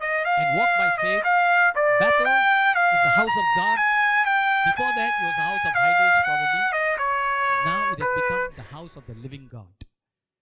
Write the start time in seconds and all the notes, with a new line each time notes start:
0.00 D#5
0.24 F5
0.97 D#5
1.23 F5
1.75 D5
2.24 G5
2.75 F5
3.26 A#5
3.76 G#5
4.25 G5
4.75 G#5
5.74 F5
6.23 F#5
6.72 D#5
6.98 C#5
8.00 B4